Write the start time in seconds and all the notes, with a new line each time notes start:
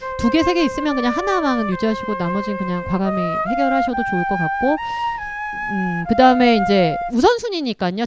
0.00 C5
0.87 D5
1.71 C5
3.02 D#5
3.46 F5
3.91 G5
4.76 A#5
5.17 G#5
6.04 F5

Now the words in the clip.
두 개, 세 개 있으면 그냥 하나만 유지하시고 나머지는 그냥 과감히 해결하셔도 좋을 것 같고 음, 그다음에 이제 우선순위니까요.